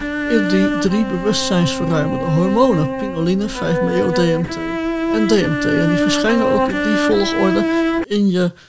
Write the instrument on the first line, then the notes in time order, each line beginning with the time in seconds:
cello
0.00 D4
0.88 C4
3.54 B3
4.47 E4
5.39 D4
6.26 C4
6.71 D4
7.12 E4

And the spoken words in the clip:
in die drie bewustzijnsverruimende hormonen, pinoline, 5-MeO-DMT en DMT. En die verschijnen ook in die volgorde in je